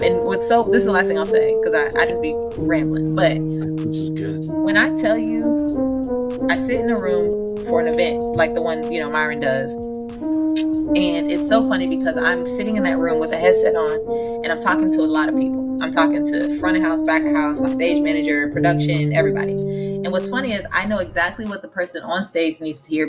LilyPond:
\new Staff \with { instrumentName = "tuba" } { \time 4/4 \tempo 4 = 94 ais4 g4 a4 ais4 | dis2. dis'4~ | dis'8 d'8 c'8 b8 c'8 ais8 gis4 | ais1 |
dis'4 d'4 c'4 b4 | c'8 ais8 a4 ais4 dis'4 | c'4 d'4 dis'4 d'8 c'8 | d'4 d4 g2 | }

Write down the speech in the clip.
And what's so this is the last thing I'll say because I, I just be rambling. But this is good. When I tell you I sit in a room for an event like the one, you know, Myron does. And it's so funny because I'm sitting in that room with a headset on and I'm talking to a lot of people. I'm talking to front of house, back of house, my stage manager, production, everybody. And what's funny is I know exactly what the person on stage needs to hear